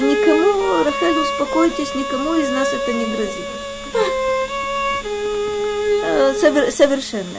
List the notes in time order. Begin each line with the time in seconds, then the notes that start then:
0.00 G#4
0.59 A#4
0.86 C#5
1.45 C5
1.69 C#5
3.92 C5
4.47 C#5
5.03 G#4